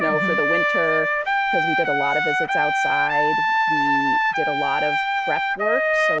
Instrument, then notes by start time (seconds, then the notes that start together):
trumpet
0.00 D5
1.25 G5
1.84 F#5
2.48 G5
3.10 A5
4.33 G5
5.59 D#5